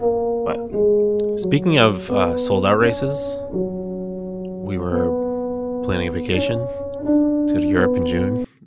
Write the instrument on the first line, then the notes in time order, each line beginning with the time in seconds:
tuba
0.00 A#3
0.73 G#3
1.41 F#3
2.08 B3
2.81 C#4
3.52 F#3
4.90 B3
6.34 C#4
7.05 D4
7.76 B3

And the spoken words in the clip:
But Speaking of uh, sold out races, we were planning a vacation to go to Europe in June,